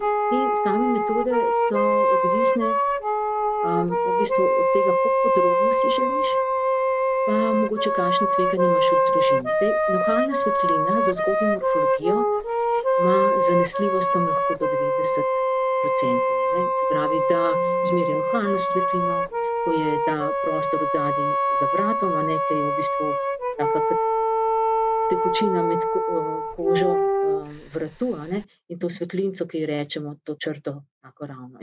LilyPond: \new Staff \with { instrumentName = "saxophone" } { \time 4/4 \tempo 4 = 70 gis'4. ais'8 c''4 cis''8 gis'8~ | gis'8 ais'8 c''2.~ | c''4 cis''4 c''4 dis''4 | cis''4 dis''8 c''8 gis'8 ais'8 c''4 |
cis''4 c''2.~ | c''4. cis''4 ais'4 cis''8~ | cis''2.~ cis''16 b'16 a'8~ | a'2. g'4 | }